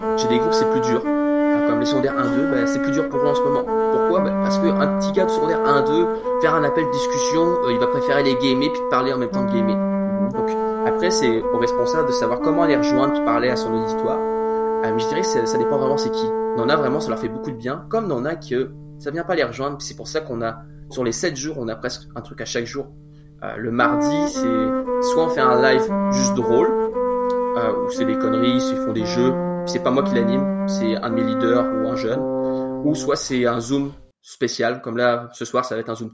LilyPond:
\new Staff \with { instrumentName = "bassoon" } { \time 4/4 \tempo 4 = 58 a4 d'4 cis'4 b8 a8 | g4 a4 b2~ | b4 g4 a4 b4 | d'4 a2.~ |
a4 d2.~ | d2. d'8 c'8 | b8 a8 g8 a8 b4 c'4 | f4 g4 c'4 c4 | }